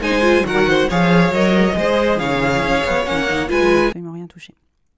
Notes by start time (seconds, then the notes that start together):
0.00 G#3 D#4 C5 G#5
0.21 F4
0.44 D#3 F#4 A#4 F#5
0.69 C5
0.88 F3 G#4 C#5 F5
1.30 F#3 A#4 D#5
1.72 G#3 G#4 C5
2.18 C#3 C#5 F5
2.62 C#4
2.85 B3
3.05 A#3 C#4 F#5
3.28 D#4
3.47 G#3 F4 B4 G#5